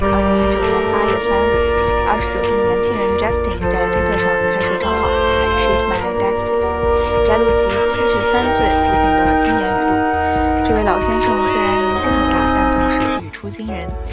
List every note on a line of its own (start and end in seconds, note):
0.00 0.59 G3
0.00 1.18 G4
0.00 3.60 A#4
0.00 3.56 D5
0.59 1.20 A3
1.18 3.59 A#3
1.18 8.38 F4
3.59 4.79 F3
3.59 4.80 A4
3.59 6.01 C5
4.79 5.99 A3
4.79 5.99 C5
5.99 8.39 A#3
5.99 10.79 A#4
5.99 8.41 D5
8.39 12.00 D#4
8.39 10.80 D#4
8.39 9.59 G5
9.59 10.79 F#5
10.80 11.97 F#4
10.80 13.20 D#5
10.80 12.00 A#5
11.97 13.20 C4
11.97 13.18 D#4
11.97 13.20 G#5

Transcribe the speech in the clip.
二零零九年八月三日，二十九岁的年轻人 Justin 在推特上开设账号 Shit My Dad Says，摘录其七十三岁父亲的经典语录。这位老先生虽然年纪很大，但总是语出惊人，